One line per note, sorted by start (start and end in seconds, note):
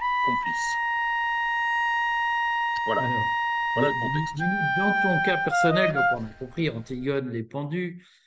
0.00 0.43 B5
0.43 4.35 A#5
4.38 5.50 G5
5.50 5.69 F5
5.69 5.92 D#5
5.94 6.16 F5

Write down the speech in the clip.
complices. Voilà. Alors, voilà le contexte. Dans ton cas personnel, donc on a compris Antigone, les pendus,